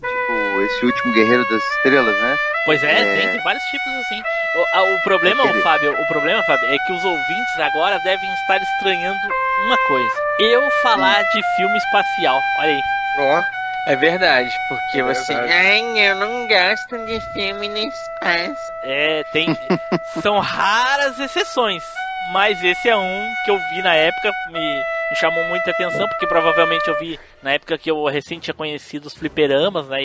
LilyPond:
\new Staff \with { instrumentName = "trumpet" } { \time 4/4 \tempo 4 = 71 b'4 cis''4 d''4 e''4 | fis''4 e''4 d''4 e''4 | fis''4 g''2 c''4 | d''4 e''8 f''8 g''2 |
fis''1 | e''1~ | e''2 fis''2~ | fis''4 e''2 d''4 | }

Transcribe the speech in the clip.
Tipo, esse último Guerreiro das Estrelas, né? Pois é, É. Tem, tem vários tipos assim. O, a- o problema, Aquele- o Fábio, o problema, Fábio, é que os ouvintes agora devem estar estranhando uma coisa. Eu falar de filme espacial. Olha aí. Ó. É verdade, porque É você. verdade. Ai, eu não gosto de filme no espaço. É, tem. são raras exceções. Mas esse é um que eu vi na época, me, me chamou muita atenção, porque provavelmente eu vi na época que eu recém tinha conhecido os fliperamas, né?